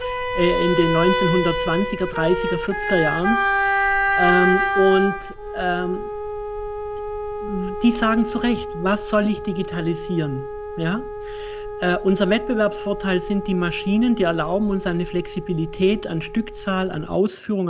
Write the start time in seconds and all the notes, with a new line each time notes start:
0.00 B4
2.13 A#4
2.69 G#4
3.22 G4
5.35 G#4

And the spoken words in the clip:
äh, in den 1920er, 30er, 40er Jahren. Ähm, und ähm, die sagen zu Recht, was soll ich digitalisieren? Ja. Äh, unser Wettbewerbsvorteil sind die Maschinen, die erlauben uns eine Flexibilität an Stückzahl, an Ausführungen,